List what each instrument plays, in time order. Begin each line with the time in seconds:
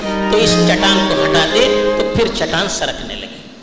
0.00 cello G3, viola D#4, violin A#4 D#5
0.39 cello F3, violin G#4
0.75 cello G3, violin A#4 C#5
1.11 cello D#3, violin G4
1.48 cello G#3, violin G#4 C5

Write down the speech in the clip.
تو اس چٹان کو ہٹا دے، تو پھر چٹان سرکنے لگے